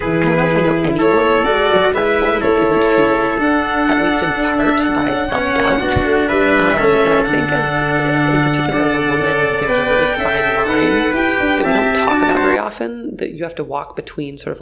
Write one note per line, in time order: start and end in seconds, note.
0.00 0.98 E3
0.00 1.44 E4
0.00 0.93 G#4
0.00 0.95 B4
0.97 1.45 A3
0.97 1.93 A4
0.97 1.44 C#5
1.44 1.69 G#3
1.44 1.93 F#4
1.44 1.92 D5
1.71 1.92 F#3
1.92 2.40 G#3
1.92 3.38 E4
1.92 2.40 B4
1.92 2.41 E5
2.40 3.39 A3
2.40 5.28 A4
2.40 3.38 C#5
3.38 5.31 D4
3.38 5.08 D4
3.38 4.58 F#5
4.58 4.83 E5
4.83 6.28 F#5
5.09 5.32 C#4
5.28 5.55 B3
5.28 5.80 C#4
5.28 5.77 C#5
5.55 5.79 A#3
5.79 6.04 B3
5.79 6.76 D4
5.79 6.27 F#4
6.04 6.28 A3
6.28 6.79 G3
6.28 6.76 B4
6.28 7.23 E5
6.76 7.27 A3
6.76 7.26 C#4
6.76 8.69 A4
7.23 8.70 D3
7.23 8.71 D4
7.23 9.65 F#5
8.70 9.18 D4
8.70 9.68 A4
8.70 10.17 D5
9.19 9.67 C#4
9.68 10.16 B3
9.68 10.14 B4
9.68 10.64 G5
10.14 10.64 C#4
10.14 11.11 A4
10.14 10.66 E5
10.64 11.12 D#4
10.64 11.64 B4
10.64 11.13 F#5
11.12 11.36 E4
11.12 12.09 G4
11.12 11.62 G5
11.39 11.63 D4
11.62 12.08 C4
11.62 12.07 E5
11.62 12.57 A5
12.07 12.57 D4
12.07 12.57 F#4
12.07 12.32 D5
12.35 12.57 C5